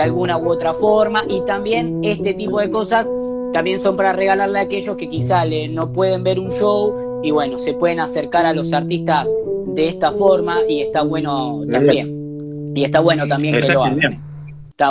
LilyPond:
\new Staff \with { instrumentName = "tuba" } { \time 4/4 \tempo 4 = 140 b,4 b4 ais4 b4 | e4 fis2 b4~ | b1 | b,2. b4~ |
b2.~ b8 e8~ | e4. a8 g8 fis4 gis8~ | gis8 a4 d2~ d8~ | d1 | }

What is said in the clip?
alguna u otra forma. Y también este tipo de cosas también son para regalarle a aquellos que quizá le, no pueden ver un show y bueno, se pueden acercar a los artistas de esta forma y está bueno también. Y está bueno también que lo hagan. Está